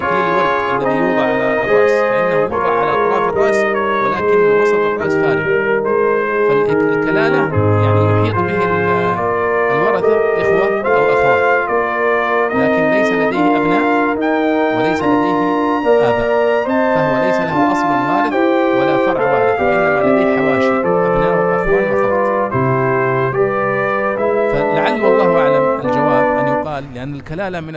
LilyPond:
<<
  \new Staff \with { instrumentName = "trumpet" } { \time 4/4 \tempo 4 = 72 cis''4 dis''2 cis''4 | dis''8 cis''8 c''4 ais'4 c''4 | ais'4 gis'4 c''4 d''4 | dis''4 f''4 d''4 dis''4 |
f''4 g''4 ais''2 | a''2 g''4 f''4 | e''4 d''2 c''4 | d''4 e''2 d''4 | }
  \new Staff \with { instrumentName = "horn" } { \time 4/4 gis'4. ais'8 c''4 ais'4~ | ais'4 gis'4 g'8 ais'4 gis'8~ | gis'8 g'8 dis'4 gis'4 ais'4~ | ais'4 c''4 ais'4. a'8 |
ais'2. d''4 | dis''4 f''4 c''4. d''8~ | d''8 c''4. b'4 g'4 | b'2 c''4 b'4 | }
  \new Staff \with { instrumentName = "trombone" } { \time 4/4 f'4 dis'4 gis'4 f'4 | dis'1~ | dis'8. cis'16 c'4 f'2 | g'4 f'2 dis'4 |
f'4 dis'4 f'4 ais'4 | c''4 f'4 g'4 a'8 g'8~ | g'4 a'4 g'8 f'8 e'4 | g'4 e'8 d'8 c'4 d'4 | }
  \new Staff \with { instrumentName = "tuba" } { \time 4/4 cis'4 c'4 gis4 ais8 gis8 | g4 gis4 dis8 g8 gis4 | dis4 gis,4 f4 ais4 | a8 g8 a4 ais4 c'4 |
d'4 dis'4 d'4 ais4 | c'4 d'4 e'4 a8 b8 | c'4 f4 g4 c4 | g4 gis4 a4 b4 | }
>>